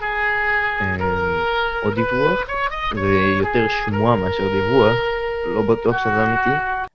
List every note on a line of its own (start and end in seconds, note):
0.00 0.98 G#4
0.99 1.96 A#4
1.96 2.45 B4
2.48 2.70 C#5
2.70 2.94 D#5
2.96 3.43 C#5
3.43 3.92 G#4
3.92 5.88 A#4
5.90 6.88 F#4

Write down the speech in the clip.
אמ, עוד דיווח, זה יותר שמועה מאשר דיווח, לא בטוח שזה אמיתי,